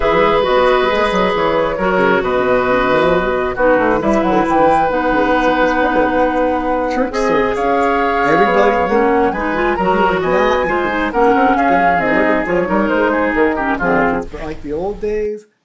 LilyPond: <<
  \new Staff \with { instrumentName = "flute" } { \time 4/4 \tempo 4 = 135 e''4 dis''2 cis''4~ | cis''4 dis''2. | b'4 e''8 fis''8 g''4 fis''4~ | fis''1 |
gis''4 f''2. | fis''4 gis''4 ais''4 gis''4~ | gis''4 fis''4 f''4 dis''4 | cis''4 c''4 ais'4 gis'4 | }
  \new Staff \with { instrumentName = "oboe" } { \time 4/4 b'1 | ais'4 b'2. | fis'4 b'2.~ | b'1 |
dis''4 cis''2.~ | cis''4 b'4 ais'4 dis''4 | c''4 ais'4 gis'2~ | gis'8 ais'4 gis'4 g'8 f'4 | }
  \new Staff \with { instrumentName = "clarinet" } { \time 4/4 gis'4 fis'4 gis'2 | fis'1 | dis'4 e'2 dis'4~ | dis'1 |
gis'1 | cis'4 dis'8 f'8 fis'2 | f'8 dis'8 cis'2 dis'4 | f'8 dis'2 cis'8 c'4 | }
  \new Staff \with { instrumentName = "bassoon" } { \time 4/4 e4 b4 gis8 fis8 e4 | fis4 b,2. | b8 a8 g8 fis8 e4 b4~ | b1 |
c'4 cis'2 b4 | ais4 gis4 fis4 b4 | gis4 ais8 c'8 cis'4 c'4 | f8 g8 gis4 dis4 f4 | }
>>